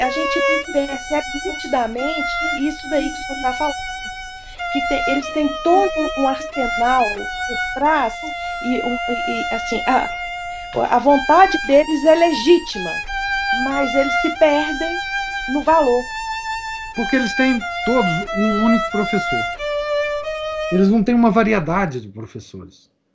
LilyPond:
\new Staff \with { instrumentName = "violin" } { \time 4/4 \tempo 4 = 92 cis''4 fis''2 f''4 | fis''2. f''4 | dis''2 f''8 fis''16 gis''16 fis''4 | f''1~ |
f''4 g''4 ais''4. gis''8 | g''4 f''4 g''2 | a''2 g''4 f''4 | e''4 f''4 d''4 dis''4 | }